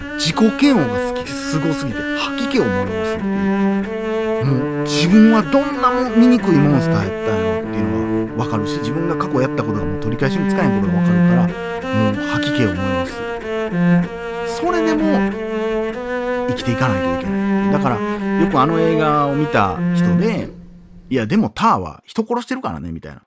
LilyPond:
\new Staff \with { instrumentName = "cello" } { \time 4/4 \tempo 4 = 94 d'8 cis'8 b4 cis'4 d'8 cis'8 | b8 a8 g4 a4 d4 | d'8 cis'8 b8 a8 g8 e8 a4 | a,4 d2. |
g4 f4 ais8 c'8 d'4 | c'8 ais8 a8 f8 ais4 a8 g8 | a4 b4 c'4 g4 | gis8 g8 a4 ais4 f4 | }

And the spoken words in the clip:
自己嫌悪が好きすごすぎて吐き気を催すっていうもう自分はどんなもん醜いモンスターやったんやろっていうのが分かるし自分が過去やったことがもう取り返しに使えんことが分かるからもう吐き気を催すそれでも生きていかないといけないっていう。だからよくあの映画を見た人でいやでもターは人殺してるからねみたいな。